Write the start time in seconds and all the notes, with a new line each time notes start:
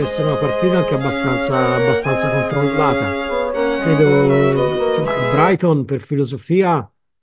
0.00 G#3 G#4 C5 D#5
1.00 C#4 C#5 F5
1.52 C4 A#4 F#5
1.77 A#3
2.02 C4 G#4 D#5 G#5
2.49 C#4 C#5 F5
3.28 B3
3.54 A#3 C#4 F#5
3.78 G#3
4.02 F#3 F#4 B4
4.28 A#4 E5
4.54 B3 B4 D#5
4.78 A#3
5.03 G#3 G#4 E5